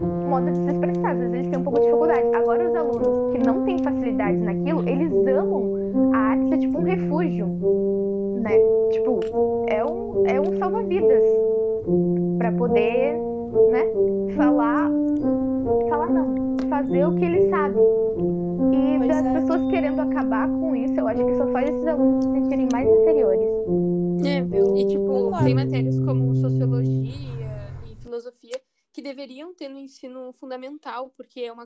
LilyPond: \new Staff \with { instrumentName = "tuba" } { \time 4/4 \tempo 4 = 71 f2 ais4. b8 | c'4 f4 g4 c'4 | f4 g4 a4 ais4 | g4 a4 f4 ais4 |
a8 g8 d'4 c'8 ais8 c'4 | f8 g8 a8 f8 c'2~ | c'4 b4 c'4 a4 | f4 g4 c2 | }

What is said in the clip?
modo de se expressar. Às vezes eles têm um pouco de dificuldade. Agora os alunos que não têm facilidade naquilo, eles amam a arte é tipo um refúgio, né? Tipo, é um, é um salva-vidas para poder, né, falar, falar não, fazer o que ele sabe. E Pois das é. pessoas querendo acabar com isso, eu acho que só faz esses alunos se sentirem mais inferiores. É, Eu E, tipo, concordo. tem matérias como sociologia e filosofia que deveriam ter no ensino fundamental, porque é uma